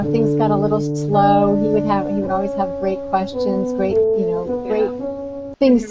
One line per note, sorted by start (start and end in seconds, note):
0.01 1.12 D3
1.12 2.23 D4
2.25 3.33 C#4
3.33 3.88 B3
3.89 4.44 A3
4.46 4.99 B3
4.99 5.54 C#4